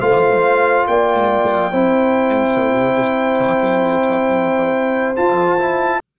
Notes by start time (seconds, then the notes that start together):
0.00 A3 F4 C5 F5
0.87 A#3 D5 G5
1.71 C4 E4 C5
5.15 F4 A5
5.58 E4